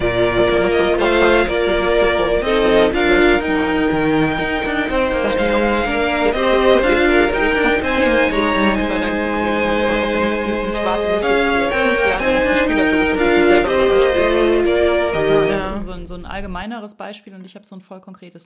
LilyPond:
<<
  \new Staff \with { instrumentName = "violin" } { \time 4/4 \tempo 4 = 123 d''4. dis''8 f''4 d''4~ | d''4 dis''4 f''4 g''4~ | g''2. f''4~ | f''4 dis''4 f''4 g''4 |
gis''4 ais''4 gis''2~ | gis''2 dis''4 f''4 | g''4 gis''4 g''4 f''4 | dis''2 d''4 dis''4 | }
  \new Staff \with { instrumentName = "violin" } { \time 4/4 ais'2 c''4 ais'4~ | ais'4 a'4 ais'2~ | ais'2 c''2 | ais'4 c''4. ais'4. |
c''4 cis''4 c''2~ | c''2. cis''4~ | cis''4 c''4 ais'2 | c''2 ais'2 | }
  \new Staff \with { instrumentName = "viola" } { \time 4/4 f'1~ | f'4 dis'4 f'4 dis'4~ | dis'1 | d'4 g'4 f'4 dis'4~ |
dis'1~ | dis'2 gis'2 | ais'4 dis'2 f'4 | g'4 f'2 g'4 | }
  \new Staff \with { instrumentName = "cello" } { \time 4/4 ais,4 ais4 a4 ais4~ | ais4 c'4 d'4 dis'4 | dis4 dis'8 d'8 c'8 ais8 gis4 | ais4 c'4 d'4 dis'8 d'8 |
c'8 ais8 gis8 g8 gis2~ | gis2. cis'4 | c'8 ais8 c'8 d'8 dis'4 d'4 | c'8 ais8 a4 ais4 dis4 | }
>>